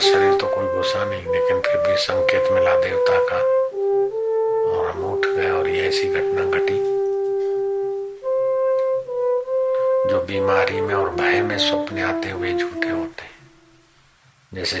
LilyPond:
\new Staff \with { instrumentName = "horn" } { \time 4/4 \tempo 4 = 146 g'4 c''2 b'4 | d''4 c''2 b'4 | c''4 g'4 a'2 | g'1~ |
g'1 | c''2 b'4 c''4~ | c''4 b'4 a'8 g'8 f'4 | d'4 e'4 f'4 e'4 | }